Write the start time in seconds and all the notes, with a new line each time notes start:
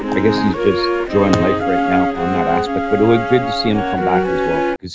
0.00 G#3 C4 D#4 G#4
0.52 A#3 F4 A#4 C#5
1.07 C4 D#4 G#4 D#5
1.59 C#4 F5
2.14 G#3 C4 F#5
2.65 C#4 F5
3.70 A#3 C#5 F#5
3.96 F#3 F#4 A#4
4.23 C#4 B4 G#5
4.52 F4